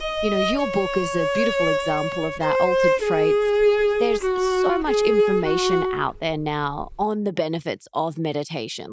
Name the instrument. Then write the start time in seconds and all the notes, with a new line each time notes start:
violin
0.00 D#5
0.58 C#5
2.41 C5
2.99 G#4
4.21 F#4
4.86 G#4
5.44 F#4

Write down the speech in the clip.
You know, your book is a beautiful example of that, Altered Traits. There's so much information out there now on the benefits of meditation.